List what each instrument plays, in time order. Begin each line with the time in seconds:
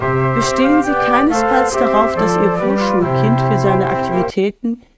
0.00 double bass C3, trombone G4, flute C5 E5
0.44 double bass C4
0.62 flute F5
0.83 double bass B3, flute D5 G5
1.29 double bass A3, trombone A4, flute C5 F5
1.47 double bass B3
1.71 double bass C4, trombone G4, flute E5
2.15 double bass F3, trombone A4, flute D5
2.58 double bass G3, trombone G4, flute B4
2.80 trombone F4
3.01 double bass C3, trombone E4, flute G4 C5
3.89 double bass C4
4.11 double bass A#3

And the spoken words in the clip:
Bestehen Sie keinesfalls darauf, dass Ihr Vorschulkind für seine Aktivitäten